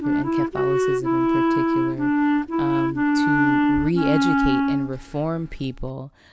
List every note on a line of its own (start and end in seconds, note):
0.00 0.23 D4
0.23 0.47 E4
0.53 1.01 F#4
1.01 1.95 E4
1.95 2.44 D4
2.48 2.92 E4
2.92 3.90 D4
3.92 4.89 C#4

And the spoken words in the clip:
and Catholicism in particular um, to re educate and reform people